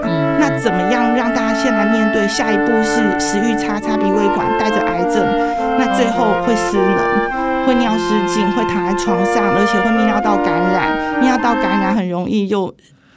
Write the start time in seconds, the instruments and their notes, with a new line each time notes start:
0.00 bassoon C#4, clarinet E4, oboe A4, flute E5
0.61 bassoon D4, clarinet D4, flute F#5
1.18 bassoon A3, clarinet C#4, flute E5
2.31 bassoon D3, clarinet D4, flute F#5
3.80 bassoon D4, clarinet F#4, flute A5
4.09 clarinet F4, oboe A#4
4.38 bassoon A3, oboe C5
4.65 clarinet D#4, flute F5
4.95 bassoon A#3, clarinet D4, oboe A#4
5.54 bassoon A3, clarinet C4, oboe C5
5.88 bassoon G3
6.13 bassoon F3, clarinet F4, oboe A#4
6.42 oboe A4
6.72 bassoon A#3, oboe D5, flute G5
7.29 bassoon C4, clarinet E4, oboe C5
7.86 bassoon F3, clarinet F4, flute A5
9.05 bassoon A#3, oboe D5, flute F5
9.64 clarinet A#4
9.93 bassoon C4
10.21 bassoon D4, clarinet F4, oboe A#4
10.79 clarinet D#4, bassoon D#4, flute G5
11.10 bassoon D4
11.36 bassoon C4, oboe C5, flute A5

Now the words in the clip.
嗯，那怎么样让大家先来面对？下一步是食欲差，插鼻胃管，带着癌症，那最后会失能，会尿失禁，会躺在床上，而且会泌尿道感染。泌尿道感染很容易就